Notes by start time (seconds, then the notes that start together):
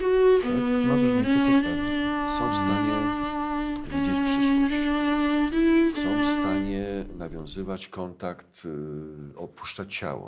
0.00 F#4
0.43 B3
1.23 C#4
1.61 D4
3.91 C#4
4.69 D4
5.51 E4
5.95 D4